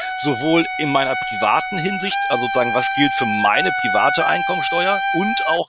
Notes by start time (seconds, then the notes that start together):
0.00 F#5
2.10 G5
3.52 F#5
4.19 G5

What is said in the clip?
sowohl in meiner privaten Hinsicht, also sozusagen, was gilt für meine private Einkommensteuer und auch